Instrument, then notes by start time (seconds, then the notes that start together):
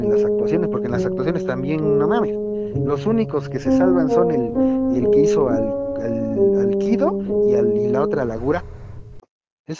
tuba
0.00 G#3
0.92 F#3
1.80 G#3
2.74 C#3
3.64 C4
4.08 A#3
4.55 C4
5.01 G#3
5.50 C#4
6.35 G3
7.28 G#3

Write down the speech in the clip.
en las actuaciones, porque en las actuaciones también, no mames. Los únicos que se salvan son el, el que hizo al, al, al Kido y, al, y la otra, la Gura. Esos